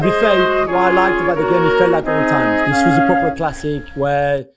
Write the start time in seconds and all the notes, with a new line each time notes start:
0.00 G#3 G#4 C5 D#5
0.34 F#4
0.66 C#3 F4 G#4 C#5
1.35 A#3 F#4 A#4
2.02 C4 D#4 G#4 D#5
2.66 C#4 F5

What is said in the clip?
be fair, what I liked about the game, it felt like old times. This was a proper classic where